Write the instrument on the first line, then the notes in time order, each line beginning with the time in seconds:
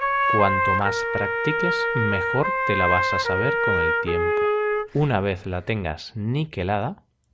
trumpet
0.00 C#5
0.39 C5
0.84 A#4
2.43 C5
3.24 A#4
4.06 G#4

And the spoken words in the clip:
Cuanto más practiques, mejor te la vas a saber con el tiempo. Una vez la tengas niquelada,